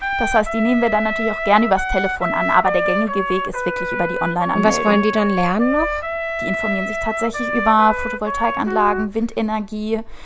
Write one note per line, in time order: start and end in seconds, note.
0.00 0.44 G5
0.45 1.75 E5
1.75 2.19 F#5
2.20 2.63 E5
2.63 3.07 D5
3.07 3.51 C#5
3.53 4.39 B4
4.39 5.58 C#5
5.58 6.02 D5
6.02 7.33 E5
7.33 7.76 D5
7.78 8.22 B4
8.24 8.66 C#5
8.66 9.10 F#4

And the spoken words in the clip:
Das heißt, die nehmen wir dann natürlich auch gerne übers Telefon an, aber der gängige Weg ist wirklich über die Online-Anmeldung. Und was wollen die dann lernen noch? Die informieren sich tatsächlich über Photovoltaikanlagen, Windenergie.